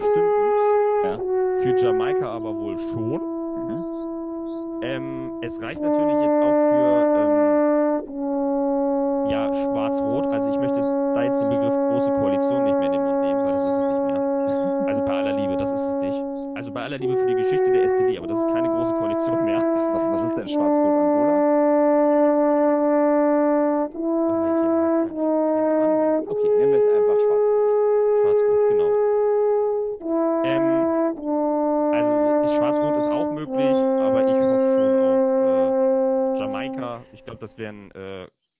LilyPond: \new Staff \with { instrumentName = "horn" } { \time 4/4 \tempo 4 = 52 gis'4 fis'4 e'2~ | e'4 d'2 cis'4~ | cis'1~ | cis'2~ cis'8. fis'4 e'16~ |
e'4.~ e'16 d'2~ d'16~ | d'8. e'4 dis'4 gis'4~ gis'16~ | gis'2 e'4 d'4~ | d'4 c'2. | }